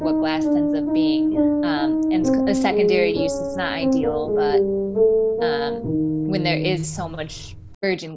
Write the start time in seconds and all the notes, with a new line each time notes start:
0.00 D#4
0.44 D4
0.86 D#4
1.35 D4
1.76 D#4
2.24 C4
2.69 G#3
3.15 C#4
3.80 C4
4.03 A#3
4.27 G#3
4.49 G3
4.94 A3
5.38 A#3
5.84 D#3